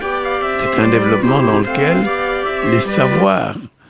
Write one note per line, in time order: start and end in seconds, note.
0.00 0.41 B3
0.00 1.13 G4
0.00 0.62 D5
0.00 0.20 G5
0.24 0.41 F5
0.41 0.82 C4
0.41 0.82 E5
0.66 1.04 C5
0.82 1.23 G3
0.82 1.22 D5
1.04 1.24 B4
1.15 1.23 F4
1.22 1.63 C3
1.22 1.64 E4
1.22 1.63 G4
1.22 1.63 C5
1.63 2.03 A3
1.63 2.05 C4
1.63 2.03 C5
1.63 2.44 F5
2.03 2.43 B3
2.03 3.07 G4
2.03 2.65 D5
2.44 2.84 C4
2.44 2.85 E5
2.65 2.86 C5
2.84 3.24 G3
2.84 3.24 B4
2.84 3.24 D5
3.08 3.24 F4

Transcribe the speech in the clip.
C'est un développement dans lequel les savoirs